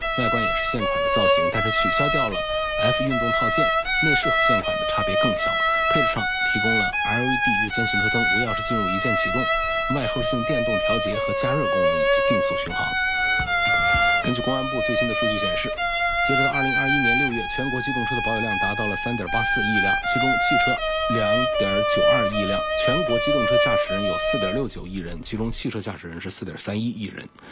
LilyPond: \new Staff \with { instrumentName = "violin" } { \time 4/4 \tempo 4 = 78 e''4 cis''4 e''4 dis''4 | e''4 fis''8 e''8 dis''4 e''4 | fis''4 gis''4 fis''4 e''4~ | e''4 dis''4. cis''4.~ |
cis''8 fis''4 f''4 dis''4.~ | dis''8 f''4 g''4 gis''4.~ | gis''4 g''4 f''4 dis''4 | d''4 dis''4 d''4 dis''4 | }